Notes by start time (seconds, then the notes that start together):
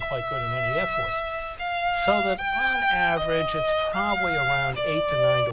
0.00 E5
1.58 F5
2.37 G5
3.16 D#5
3.93 F5
4.75 D5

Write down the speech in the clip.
quite good in any Air Force. So that on average, it's probably around eight to nine to